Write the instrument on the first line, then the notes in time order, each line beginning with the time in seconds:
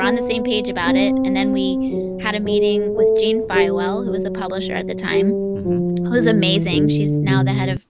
tuba
0.00 B3
0.85 C4
1.89 F#3
2.44 G#3
2.94 A3
3.53 G3
4.04 F#3
5.10 G3
5.64 F3
6.16 E3
6.72 D3
7.25 C3